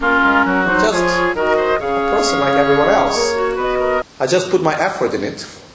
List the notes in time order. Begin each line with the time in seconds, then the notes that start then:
0.00 A#3 C#4 F4 A#4
0.24 G#3
0.45 F#3 F#4
0.66 D#4 C5
0.90 F3 F4 G#4 C#5
1.34 D#3 F#4 A#4 D#5
1.57 C5
1.78 C#3 G#4 C#5 F5
2.23 C#4
3.11 A#3 C#5
3.34 F#4
3.55 B3 B4 D#5
3.79 A#4